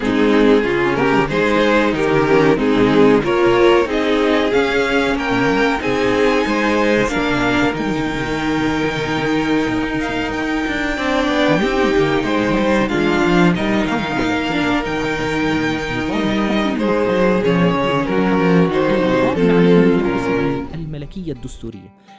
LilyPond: <<
  \new Staff \with { instrumentName = "violin" } { \time 4/4 \tempo 4 = 93 gis'4. ais'8 c''4 ais'4 | gis'4 cis''4 dis''4 f''4 | g''4 gis''2 f''4 | g''2.~ g''8 f''8 |
g''1 | f''4 dis''8 f''4. g''4~ | g''4 dis''4 c''4 cis''4 | ais'4 c''4 a'4 ais'4 | }
  \new Staff \with { instrumentName = "violin" } { \time 4/4 dis'4 f'8 g'8 gis'4 g'4 | dis'4 ais'4 gis'2 | ais'4 gis'4 c''4 ais'4~ | ais'1~ |
ais'4 d''4 g'4 c''4 | f'4 ais'2.~ | ais'2 gis'2 | fis'2 f'2 | }
  \new Staff \with { instrumentName = "viola" } { \time 4/4 c'4 cis'4 dis'4. cis'8 | c'4 f'4 dis'4 cis'4~ | cis'4 dis'2 d'4 | dis'1~ |
dis'4 d'4 dis'2 | d'4 dis'4. d'8 dis'4~ | dis'2. cis'4~ | cis'4 dis'4 c'4 cis'4 | }
  \new Staff \with { instrumentName = "cello" } { \time 4/4 gis4 cis4 gis4 dis4 | gis4 ais4 c'4 cis'4 | ais4 c'4 gis4 ais4 | dis2. dis'4~ |
dis'8 d'8 c'8 b8 c'8 ais8 gis8 g8 | gis8 f8 g8 dis8 ais4 dis4~ | dis4 g4 gis8 fis8 f8 cis8 | fis8 f8 dis8 c8 f4 ais,4 | }
>>